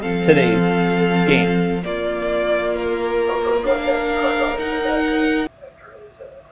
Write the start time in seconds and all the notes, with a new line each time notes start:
0.00 F3 C4 A4 F5
1.83 A#3 F4 D5
2.75 A#4
3.64 D4 A#4 F5
4.57 D#4 F#5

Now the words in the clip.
today's game. Coach, what was it like to have Jakari Robinson back uh, after his uh,